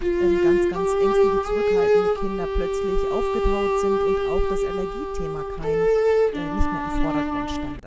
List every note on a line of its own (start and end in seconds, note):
0.01 0.74 F4
0.74 1.44 G4
1.44 2.15 G#4
2.15 5.59 G4
5.63 6.33 A4
6.33 7.77 D4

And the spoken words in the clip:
ähm, ganz, ganz ängstliche, zurückhaltende Kinder plötzlich aufgetaut sind und auch das Allergiethema kein äh, nicht mehr im Vordergrund stand.